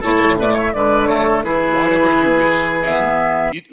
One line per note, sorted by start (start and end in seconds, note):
0.00 0.74 A2
0.00 0.38 E4
0.00 0.35 A4
0.00 0.38 C#5
0.38 0.73 A3
0.38 0.53 B4
0.38 0.57 D5
0.53 0.70 C#5
0.53 0.73 E5
0.73 1.44 D3
0.73 1.09 G#3
0.73 1.09 B4
0.73 1.06 D5
1.06 1.44 A3
1.06 1.44 A4
1.06 1.41 C#5
1.43 3.52 E3
1.43 2.85 E4
1.43 3.52 G#4
1.43 2.83 B4
2.83 3.52 B3
2.83 3.52 E5